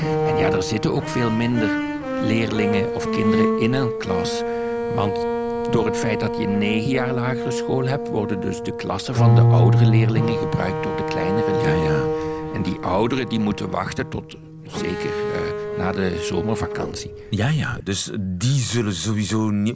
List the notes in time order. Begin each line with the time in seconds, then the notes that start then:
0.00 D#3
1.02 D#4
1.53 D4
2.01 C4
2.54 A#3
3.04 A3
4.05 A#3
9.15 A#2
10.16 D#3
14.75 G#3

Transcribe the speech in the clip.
En ja, er zitten ook veel minder leerlingen of kinderen in een klas. Want door het feit dat je negen jaar lagere school hebt, worden dus de klassen van de oudere leerlingen gebruikt door de kleinere leerlingen. Ja, ja. En die ouderen die moeten wachten tot zeker uh, na de zomervakantie. Ja, ja, dus die zullen sowieso niet.